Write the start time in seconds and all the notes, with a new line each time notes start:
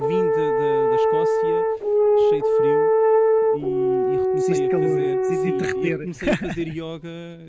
0.00 A4
1.81 G#4
2.40 A4
3.62 F#4